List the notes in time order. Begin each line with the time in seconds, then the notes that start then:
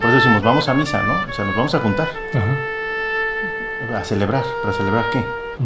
0.00 A4
0.42 B4
0.66 C#5
0.85 D5
1.27 C#5
1.72 B4
2.13 A4
4.31 A#4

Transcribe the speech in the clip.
Por eso decimos, vamos a misa, ¿no? O sea, nos vamos a juntar. A celebrar. ¿Para celebrar qué?